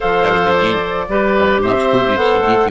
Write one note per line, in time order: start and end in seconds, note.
0.00 1.08 F3
0.00 1.07 A4
0.00 1.06 C5
0.00 0.52 F5
0.52 1.60 D5
1.08 1.62 G3
1.08 2.16 G4
1.08 1.61 B4
1.61 2.16 C4
1.61 2.68 C5
1.61 2.16 E5
2.16 2.40 B3
2.16 2.68 A4
2.16 2.68 F#5
2.40 2.67 A3